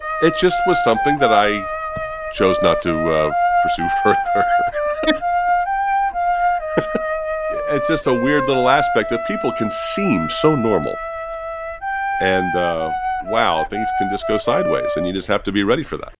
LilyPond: \new Staff \with { instrumentName = "flute" } { \time 4/4 \tempo 4 = 127 dis''4 f''4 g''8 f''8 dis''4~ | dis''4 d''4 dis''4 f''4 | g''4 f''4 d''8 dis''8 f''4 | g''4 f''4 dis''2 |
d''4 c''4 f''4 e''4~ | e''1~ | e''4 g''2 fis''4 | e''8 fis''16 g''16 fis''4 e''8 d''4. | }